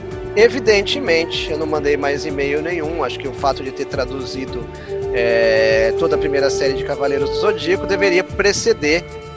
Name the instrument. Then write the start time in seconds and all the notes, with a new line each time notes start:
horn
0.00 F#4
4.86 G4
6.96 A4
7.60 D4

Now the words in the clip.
Evidentemente, eu não mandei mais e-mail nenhum. Acho que o fato de ter traduzido é, toda a primeira série de Cavaleiros do Zodíaco deveria preceder.